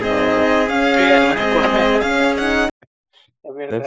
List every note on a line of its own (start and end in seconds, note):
0.00 0.69 C4
0.00 0.67 D#4
0.00 2.70 G#4
0.00 0.69 D#5
0.67 1.34 C#4
0.67 1.36 C#4
0.67 1.36 F5
1.36 2.03 G#3
1.36 2.02 C4
1.36 2.00 D#5
2.00 2.69 C#4
2.00 2.36 C#4
2.00 2.34 F5
2.37 2.70 D#4
2.37 2.70 F#5